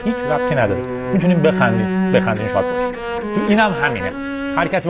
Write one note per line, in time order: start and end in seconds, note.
0.00 0.59 B3
0.59 1.18 B2
1.18 2.36 F#3
2.38 2.94 B3
2.94 3.21 A#3
3.21 3.51 G#3
3.52 3.97 A#3
3.97 4.11 B3
4.11 4.70 C#4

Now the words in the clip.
هیچ ربطی نداره. می‌تونیم بخندین بخندین شاد باشین. تو اینم همینه. هر کسی